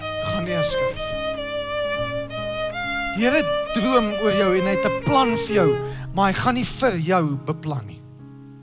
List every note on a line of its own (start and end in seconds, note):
0.00 0.45 D#5
0.47 0.70 D5
0.70 0.92 C5
0.96 1.36 D#5
1.36 2.27 D5
2.30 2.72 D#5
2.72 3.17 F5
3.20 3.66 D5
3.66 4.10 D#5
4.10 4.55 D5
4.55 5.01 C5
5.01 5.47 A#4
5.47 5.93 G#4